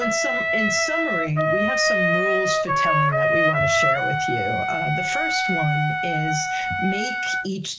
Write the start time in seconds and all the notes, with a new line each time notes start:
0.00 E5
1.36 D#5
2.67 C#5
3.11 D#5
3.54 E5
3.94 F#5